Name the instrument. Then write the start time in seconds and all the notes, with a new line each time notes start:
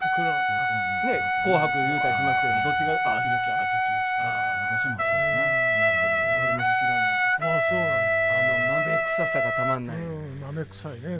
trumpet
0.00 F#5
4.98 E5
6.58 F#5
7.40 E5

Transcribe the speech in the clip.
黒。あうんね紅白言うたりしますけどもどっちがあ好きですか？ずきあずきです私もそうですな。なるほどね。俺ね白なんですよ。あそうなんだ。あの豆臭さがたまんない。うん豆臭いね。